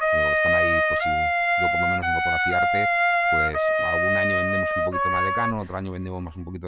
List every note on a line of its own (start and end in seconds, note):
0.00 1.00 D#5
1.00 2.01 F5
2.02 2.51 F#5
2.51 3.52 F5
3.53 4.92 D#5
4.92 5.55 C#5